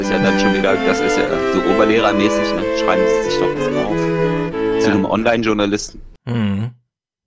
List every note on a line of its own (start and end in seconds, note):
0.00 0.63 G3
0.00 0.65 D4
0.00 0.65 B4
0.00 0.65 G5
0.63 0.95 A3
0.63 0.98 C4
0.63 1.28 A4
0.63 1.29 F5
0.95 1.28 B3
0.95 1.31 D4
1.28 1.93 C4
1.28 3.23 E4
1.28 1.60 G4
1.28 1.94 E5
1.62 1.94 A4
1.93 2.58 G#3
1.93 2.60 B4
1.93 2.59 D5
2.59 3.24 A3
2.59 3.56 A4
2.59 3.23 C5
3.23 3.89 D3
3.23 3.55 F4
3.23 3.55 B4
3.56 3.88 B3
3.56 3.71 G#4
3.56 3.71 C5
3.71 3.87 F#4
3.71 3.87 D5
3.88 4.51 E3
3.88 4.20 E4
3.88 4.51 G#4
3.88 4.51 B4
4.22 4.51 D4
4.51 5.15 A2
4.51 5.16 C#4
4.51 5.16 E4
4.51 5.15 A4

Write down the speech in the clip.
ist ja dann schon wieder, das ist ja so Oberlehrermäßig, ne? Schreiben Sie sich doch was auf. Zu Ja. einem Online-Journalisten. Mhm.